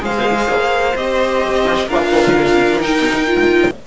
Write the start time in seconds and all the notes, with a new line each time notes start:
0.00 G#3 G#4 C5 F5
0.47 A#3
0.95 C4 G4 D#5
1.86 D4 F4 A#4 F5
2.79 D#4 G5
3.27 F4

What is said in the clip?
Consegue, Marcelo? Mais quatro proteínas de 2 kg.